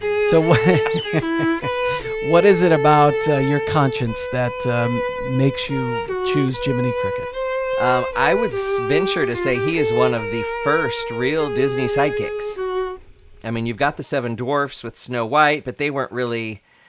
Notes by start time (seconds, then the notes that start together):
0.01 G#4
0.40 A4
1.03 G#4
1.21 E4
1.61 B4
2.02 A4
4.05 B4
5.68 A#4
6.08 F#4
6.52 B4
7.32 C5
8.13 B4
8.51 G4
9.33 F4
9.53 G4
9.75 A4
10.14 A#4
11.37 G#4
12.56 F#4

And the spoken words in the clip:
So what? what is it about uh, your conscience that um, makes you choose Jiminy Cricket? Um, I would venture to say he is one of the first real Disney sidekicks. I mean, you've got the Seven Dwarfs with Snow White, but they weren't really,